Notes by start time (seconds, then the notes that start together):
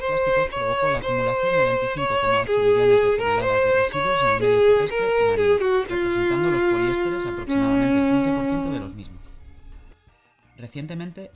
0.00 C5
0.51 C#5
1.02 C5
1.97 C#5
2.46 G#4
3.18 A#4
3.41 C5
3.92 C#5
4.40 G#4
4.90 A#4
5.37 G#4
5.60 F#4
5.89 F4
7.46 C#4